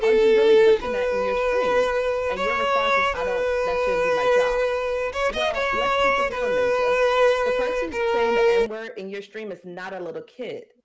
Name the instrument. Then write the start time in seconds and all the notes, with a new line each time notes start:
violin
0.00 A4
0.80 B4
2.36 C#5
3.14 B4
5.12 C#5
5.33 D#5
5.54 C#5
6.30 B4
7.91 A#4